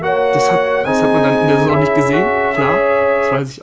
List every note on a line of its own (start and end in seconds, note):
0.00 0.84 A#3
0.00 0.85 F#4
0.00 0.86 C#5
0.00 0.84 F#5
0.84 1.69 C4
0.84 1.70 D#4
0.84 2.55 G#4
0.84 1.69 G#5
1.69 3.39 C#4
1.69 2.12 E4
1.69 3.38 E5
2.12 2.54 F#4
2.56 3.39 G#4
2.56 3.39 C#5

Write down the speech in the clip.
Das hat, das hat man dann in der Saison nicht gesehen, klar, das weiß ich